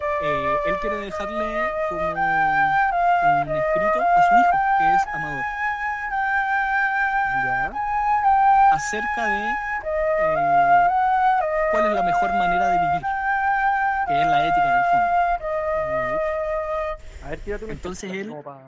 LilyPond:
\new Staff \with { instrumentName = "flute" } { \time 4/4 \tempo 4 = 113 d''2 dis''2 | g''4. f''4 dis''4 f''8~ | f''8 g''4 gis''2 g''8~ | g''2~ g''8 gis''4 g''8~ |
g''8 gis''2 dis''4 f''8~ | f''8 fis''4 dis''4 f''4.~ | f''8 g''2 f''4.~ | f''4 dis''2. | }